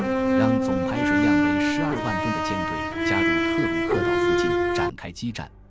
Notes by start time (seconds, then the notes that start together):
0.00 C4
0.93 D4
1.94 D#4
2.92 E4
3.92 F4